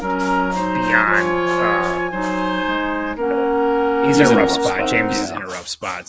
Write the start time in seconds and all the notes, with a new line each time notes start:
0.00 F#3 C#4 A#4 A#5
0.54 D#4 C5
1.05 F3 F4 C#5 G#5
2.11 F#3 D#4 C5
2.66 G#3
3.16 A#3 C#4 A#4 F#5
4.75 C4 D#4